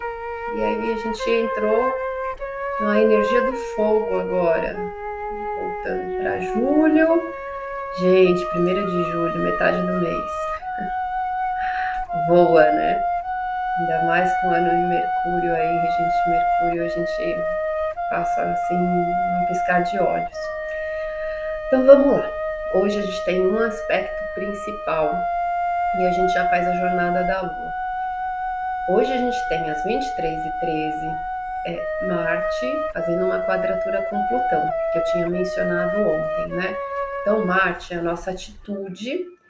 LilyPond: \new Staff \with { instrumentName = "flute" } { \time 4/4 \tempo 4 = 51 ais'4 c''4 cis''8 c''8 ais'4 | gis'4 fis'4 cis''4 dis''4~ | dis''4 fis''4~ fis''16 f''4 fis''8.~ | fis''4~ fis''16 f''4 dis''4 f''8.~ |
f''4~ f''16 dis''2~ dis''8.~ | dis''4~ dis''16 f''2 fis''8.~ | fis''2. dis''4 | e''4 fis''8 e''8 dis''4 cis''4 | }